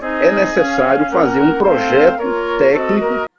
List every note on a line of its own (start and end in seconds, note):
0.00 0.55 C4
0.00 0.55 D#4
0.00 1.09 G#4
0.00 0.55 D#5
0.55 1.65 C#4
0.55 1.10 C#4
0.55 1.10 F5
1.10 1.64 A#3
1.10 1.63 A#4
1.10 1.64 F#5
1.63 2.16 A3
1.63 2.20 C4
1.63 2.17 C5
1.63 2.19 F5
2.16 2.71 A#3
2.16 2.71 F4
2.16 2.71 A#4
2.16 2.73 C#5
2.71 2.99 C4
2.71 3.26 F#4
2.71 2.98 A4
2.71 3.27 D#5
2.99 3.26 A#3
2.99 3.27 A#4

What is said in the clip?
é necessário fazer um projeto técnico